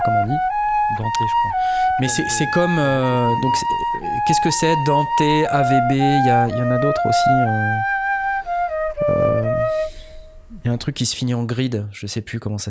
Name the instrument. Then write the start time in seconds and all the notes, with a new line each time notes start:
flute
0.00 F5
0.27 F#5
0.49 G#5
1.02 A#5
1.51 F#5
2.01 G#5
3.01 A#5
4.01 G#5
4.48 A#5
5.44 F5
5.98 G5
6.49 D#5
6.96 F5
7.45 G5
8.45 F5
8.68 D#5
8.96 D5
9.42 D#5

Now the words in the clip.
comment on dit. Dante, je crois. Mais c'est, c'est comme euh, donc euh, qu'est-ce que c'est Dante, AVB, il y, a- il y en a d'autres aussi. euh, euh, Il y a un truc qui se finit en grid, je sais plus comment ça